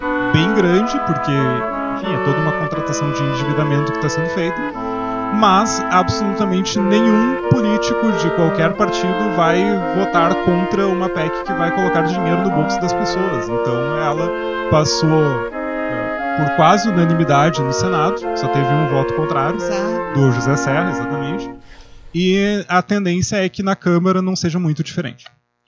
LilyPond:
<<
  \new Staff \with { instrumentName = "flute" } { \time 4/4 \tempo 4 = 89 b'2 cis''4 d''4~ | d''4 cis''4 b'4 a'4~ | a'2 c''4 d''4 | dis''4 f''2. |
c''4 g''4 f''4. dis''8 | d''4 c''4 cis''4 dis''4 | f''4 dis''2 f''4 | cis''4 c''4 ais'2 | }
  \new Staff \with { instrumentName = "oboe" } { \time 4/4 fis'4 e'2 a'4 | b'4. a'4 gis'8 e'4~ | e'2 a'4 ais'4~ | ais'4 c''4 ais'2~ |
ais'8 a'8 g'4 c''8 ais'8 a'4 | ais'4 c''4 ais'4 gis'4~ | gis'2 ais'4 c''4~ | c''8 ais'4 a'8 f'2 | }
  \new Staff \with { instrumentName = "clarinet" } { \time 4/4 d'8 cis'8 b4 a8 cis'8 fis'4 | e'2~ e'8. d'16 c'4~ | c'2 f'2 | g'4 f'8 dis'8 d'8 dis'8 f'4~ |
f'4 dis'8 d'8 c'4 f'4~ | f'2. dis'4 | cis'4 dis'8 f'8 fis'4 f'4~ | f'4.~ f'16 dis'16 cis'2 | }
  \new Staff \with { instrumentName = "bassoon" } { \time 4/4 b8 a8 gis4 a8 gis8 fis4 | gis4 a4 e4 a,4~ | a,4 a4 f4 ais4 | a8 g8 a4 ais8 c'8 d'8 dis'8 |
f'4 c'8 ais8 a8 g8 f4 | ais4 a4 ais4 c'4 | cis'4 c'4 ais4 a4 | ais4 f4 ais,2 | }
>>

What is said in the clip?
bem grande, porque, enfim, é toda uma contratação de endividamento que está sendo feita, mas absolutamente nenhum político de qualquer partido vai votar contra uma PEC que vai colocar dinheiro no bolso das pessoas. Então ela passou uh, por quase unanimidade no Senado, só teve um voto contrário, Serra. do José Serra, exatamente. E a tendência é que na Câmara não seja muito diferente.